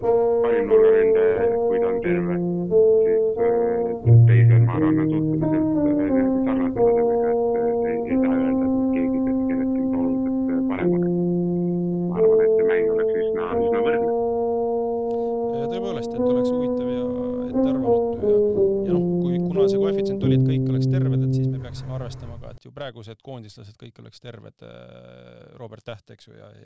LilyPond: \new Staff \with { instrumentName = "tuba" } { \time 4/4 \tempo 4 = 89 ais4 a4 ais4 f4 | a4 ais4 ais,4 dis4 | dis'8 d'8 c'4 ais2 | c'1 |
f2 a2 | ais1 | b2 c'8 ais8 gis8 g8 | f4 g4 c2 | }